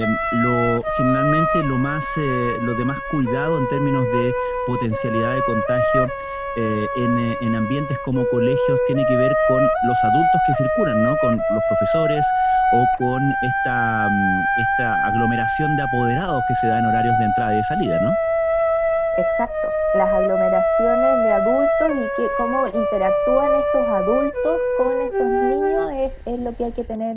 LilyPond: \new Staff \with { instrumentName = "flute" } { \time 4/4 \tempo 4 = 74 e''4 dis''4 cis''2 | b'2 cis''4 dis''8 cis''8~ | cis''2 b'4 dis''4 | fis''4 dis''4 e''4 fis''4 |
g''1 | fis''2 e''2 | dis''4 e''2 cis''4 | d''2 b'4 g'4 | }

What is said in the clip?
lo generalmente lo más, lo de más cuidado en términos de potencialidad de contagio eh, en, ambientes como colegios tiene que ver con los adultos que circulan, ¿no? Con los profesores o con esta, mm, esta aglomeración de apoderados que se da en horarios de entrada y de salida, ¿no? Exacto, las aglomeraciones de adultos y que, cómo interactúan estos adultos con esos niños es, es lo que hay que tener